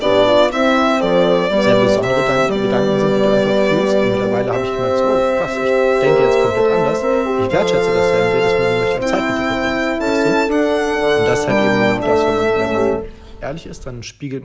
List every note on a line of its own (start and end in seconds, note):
0.00 0.51 B3
0.00 0.50 D4
0.00 0.26 G4
0.00 0.50 D5
0.26 0.51 F4
0.51 1.51 C4
0.51 1.02 C4
0.51 0.99 E4
0.51 1.01 E5
0.99 1.49 F3
0.99 1.49 A4
0.99 2.01 D5
1.49 1.99 G3
1.49 1.99 B3
1.49 5.51 G4
1.99 2.48 C3
1.99 2.49 C4
1.99 2.51 E5
2.48 4.48 G3
2.48 4.51 B3
2.48 4.51 D5
4.51 5.51 C4
4.51 6.02 C4
4.51 7.49 E5
5.53 6.51 G4
5.53 9.99 C5
6.03 6.53 A#3
6.51 7.00 A3
6.51 7.01 A4
7.00 7.50 C4
7.00 7.25 A#4
7.25 7.50 G4
7.49 8.98 F3
7.49 8.99 F5
7.56 9.01 A4
8.98 9.98 C4
8.98 10.51 E4
8.98 10.00 G5
9.98 10.47 C#4
9.98 11.49 A4
9.98 10.50 A5
10.47 10.97 D4
10.47 12.51 D4
10.47 11.48 F#5
10.99 11.47 D3
11.47 11.97 G3
11.47 11.99 A#4
11.47 11.98 G5
12.00 13.04 A3
12.00 12.74 A4
12.00 13.01 E5
12.53 13.03 C#4
12.74 12.99 G4